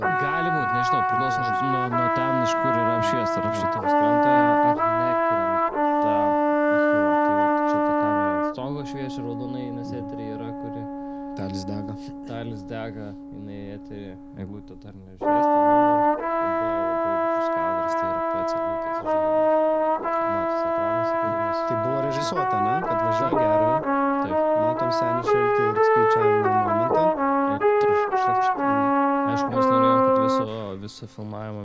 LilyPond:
\new Staff \with { instrumentName = "trombone" } { \time 4/4 \tempo 4 = 63 fis'2 e'2 | d'4 e'4 d'2~ | d'4 cis'2.~ | cis'1 |
d'4 e'2. | dis'4 e'2~ e'8 fis'8 | e'8 dis'8 cis'8 dis'8 e'8 gis'8 a'8 gis'16 fis'16 | e'16 dis'16 cis'8 gis'8 fis'8 cis'4 c'4 | }